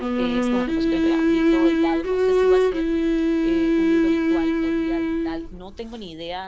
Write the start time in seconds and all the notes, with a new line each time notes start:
0.00 B3
0.67 E4
2.04 F#4
2.73 E4